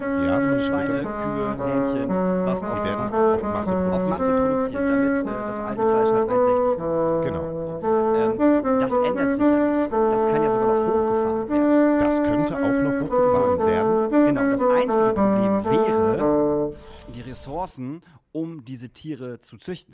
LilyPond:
\new Staff \with { instrumentName = "bassoon" } { \time 4/4 \tempo 4 = 115 cis'2 gis4 cis4 | fis4 gis4 a8 gis8 fis4 | c'4 cis'4 gis4 a4 | b4 e2 a4 |
d'8 c'8 b8 cis'8 d'4 a4~ | a2 d'2 | cis'4 b4 a4 d'8 cis'8 | b8 a8 g4 a4 d4 | }